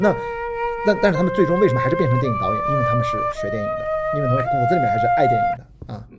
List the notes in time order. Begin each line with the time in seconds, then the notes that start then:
0.01 A#4
1.13 C5
2.23 D5
3.34 D#5
4.44 F5